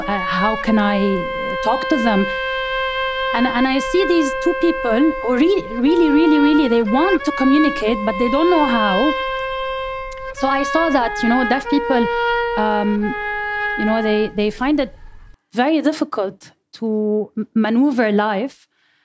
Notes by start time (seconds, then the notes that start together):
0.00 C#5
0.65 C5
5.85 A#4
6.85 C5
7.18 C#5
7.84 C5
10.35 C#5
11.00 G#4
11.64 A#4
13.01 G#4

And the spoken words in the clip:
Uh, how can I talk to them? And, and I see these two people who really, really, really, really, they want to communicate, but they don't know how. So I saw that, you know, deaf people, um, you know, they, they find it very difficult to maneuver life